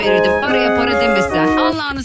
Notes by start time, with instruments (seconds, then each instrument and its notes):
0.00 tuba G#3, trombone D#4, horn C5, trumpet G#5
0.41 tuba C4, horn D#5, trumpet F#5
0.48 trombone G#4
0.87 tuba C#4, horn C#5, trumpet F5
1.29 tuba D#4, trombone F#4, horn A#4, trumpet D#5
1.56 horn C5